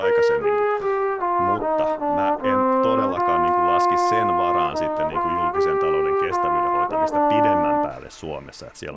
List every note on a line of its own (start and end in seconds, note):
0.00 0.39 A#4
0.41 0.80 G#4
0.80 1.19 G4
1.19 1.59 F4
1.60 1.99 D#4
1.99 2.38 D4
2.39 3.15 C4
3.15 4.72 F4
4.72 5.11 D#4
5.14 5.53 F4
5.53 6.30 G4
6.30 6.89 F4
6.91 7.11 D#4
7.11 7.89 D4